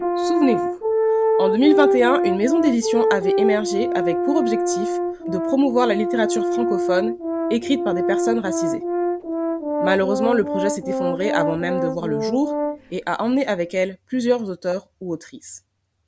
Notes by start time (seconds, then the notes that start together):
0.00 F4
0.81 A4
1.60 G4
1.98 F4
2.38 E4
2.81 A4
3.20 G4
3.57 F4
5.20 E4
5.60 F4
7.19 E4
7.61 F4
8.41 E4
8.79 F4
9.23 E4
9.59 D4
10.00 C4
10.39 D4
10.81 C4
11.18 D4
11.57 C4
11.99 A3
12.39 D4